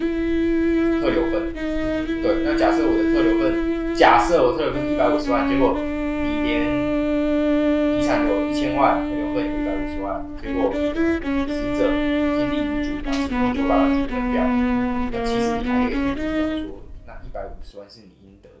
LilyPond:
\new Staff \with { instrumentName = "viola" } { \time 4/4 \tempo 4 = 115 e'2. dis'4 | e'1~ | e'4 d'4 cis'4 d'4~ | d'1~ |
d'1 | cis'8 d'8 e'8 cis'8 d'2~ | d'4 cis'8 b8 cis'4 b4~ | b4 ais4 b8 cis'8 dis'4 | }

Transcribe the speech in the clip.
特留份？嗯嗯嗯，对，那假设我的特留份，假设我特留份是一百五十万，结果你连遗产有一千万，特留份有一百五十万，结果死者已经立遗嘱把其中的九百万处分掉了。嗯嗯，那其实你还可以去主张说，那一百五十万是你应得的。